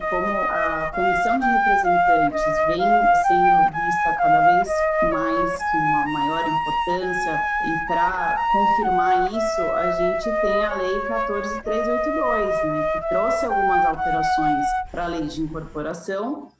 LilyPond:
\new Staff \with { instrumentName = "flute" } { \time 4/4 \tempo 4 = 129 dis''2 f''4 g''4 | f''4 dis''4 f''4 g''4 | gis''4 f''4 dis''4 cis''4 | gis''4 ais''2 gis''4~ |
gis''4 ais''8 gis''8 ais''4 fis''4 | e''2 dis''4 cis''4~ | cis''4 dis''2. | e''4 g''4 fis''2 | }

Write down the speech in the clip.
como a comissão de representantes vem sendo vista cada vez mais com uma maior importância e para confirmar isso, a gente tem a lei 14382, né, que trouxe algumas alterações para a lei de incorporação,